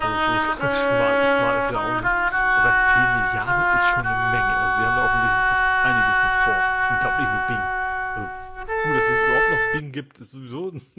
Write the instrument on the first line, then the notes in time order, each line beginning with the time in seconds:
oboe
0.00 D#4
0.59 C#4
1.73 D#4
2.02 F4
2.31 F#4
3.45 F4
4.03 F#4
8.68 A4